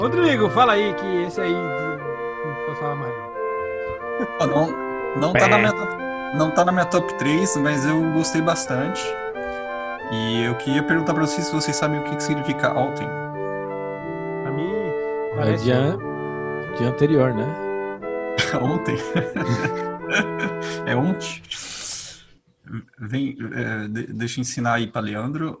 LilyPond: <<
  \new Staff \with { instrumentName = "trumpet" } { \time 4/4 \tempo 4 = 90 d''2 f''4 d''4~ | d''4 c''4 d''4 c''4 | f''4 g''4 a''2 | g''4 fis''4 g''4 a''8 g''8 |
fis''1 | d''8 e''2.~ e''8 | d''2 b'4 e''4 | c''8 b'8 a'4 b'2 | }
  \new Staff \with { instrumentName = "horn" } { \time 4/4 f'2~ f'8 c''8 ais'4~ | ais'4 c''4 ais'4 g'4 | a'4 c''2.~ | c''2 d''4 a'4~ |
a'1 | b'4 g'4 a'4. g'8 | fis'4 a'4 g'4 e'4~ | e'4 a'4 gis'2 | }
  \new Staff \with { instrumentName = "trombone" } { \time 4/4 ais8 c'8 d'4 c'4 f'4~ | f'2. e'4 | f'4. e'8 f'2 | e'4 a'4 g'8 f'8 e'4 |
d'1~ | d'2. cis'4 | a4 d'2 b4 | a8 b8 c'8 d'8 e'2 | }
  \new Staff \with { instrumentName = "tuba" } { \time 4/4 ais,4 ais4 a4 ais4~ | ais4 a4 ais4 c'8 ais8 | a8 f8 c'4 f8 g8 a8 f8 | c'4 b8 a8 b4 cis'4 |
d'2 d2 | g4 e4 a4 a,4 | d4 fis4 g4 gis4 | a4 f4 e2 | }
>>